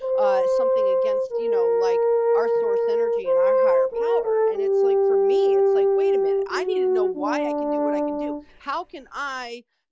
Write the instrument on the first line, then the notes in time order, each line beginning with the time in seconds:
horn
0.00 C5
1.30 A#4
3.24 C5
3.92 A#4
4.23 A4
4.54 G4
6.50 F#4
7.14 D4